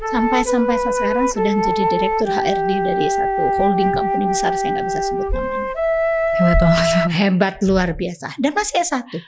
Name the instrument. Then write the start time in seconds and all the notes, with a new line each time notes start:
flute
0.00 A4
0.45 B4
1.35 A4
2.23 G4
5.32 C5
5.75 E5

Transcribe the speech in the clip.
sampai sampai saat sekarang sudah menjadi direktur HRD dari satu holding company besar saya nggak bisa sebut namanya Hebat banget. hebat luar biasa dan masih S1